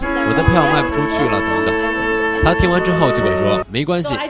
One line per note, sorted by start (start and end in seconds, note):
0.01 0.43 C#4
0.01 2.71 E4
0.01 0.92 G#4
0.01 2.74 C#5
0.43 0.88 B3
0.90 2.72 A3
0.90 3.62 A4
2.71 3.18 G#3
2.71 3.62 F#4
2.71 3.62 D#5
3.18 3.62 F#3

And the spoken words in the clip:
我的票卖不出去了等等。他听完之后就会说，没关系，